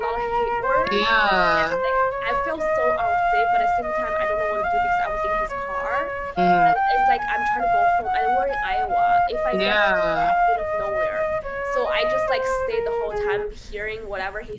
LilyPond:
\new Staff \with { instrumentName = "flute" } { \time 4/4 \tempo 4 = 142 ais'4. c''8 cis''4 dis''4 | c''4 cis''4 dis''4 f''4~ | f''4 dis''2 f''4 | dis''4 cis''2 f''4 |
g''4 gis''4 f''4 fis''4 | gis''8 fis''8 f''4 dis''2 | f''4 dis''2 cis''4 | dis''4 c''4 ais'4 gis'4 | }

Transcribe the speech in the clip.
lot of hate words. Yeah. Like, I feel so unsafe, but at the same time, I don't know what to do because I was in his car. Mm-hmm. And it's like I'm trying to go home, and we're in Iowa. If I yeah. get out of nowhere, so I just like stayed the whole time hearing whatever he